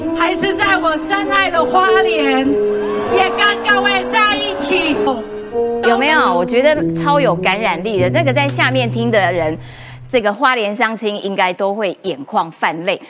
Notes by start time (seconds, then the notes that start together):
0.00 E4
0.63 D#4
1.23 C#4
1.56 B3
1.83 A3
2.45 G#3
3.08 A#3
3.67 B3
4.30 C#4
4.92 G#3
5.52 A#3
6.12 B3
6.76 E3
7.35 F#3
7.97 B2